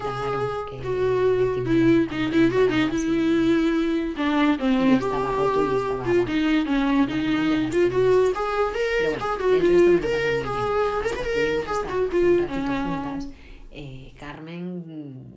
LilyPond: \new Staff \with { instrumentName = "viola" } { \time 4/4 \tempo 4 = 144 gis'2 fis'2 | e'4 dis'8 e'8 fis'8 dis'8 e'4~ | e'2 d'4 c'4 | g'2~ g'8 f'8 dis'4 |
cis'4 dis'4. f'8 fis'4 | gis'4 ais'4 gis'8 fis'8 f'4 | ais'4 gis'4. ais'16 b'16 ais'4 | gis'8 fis'8 f'4 cis'2 | }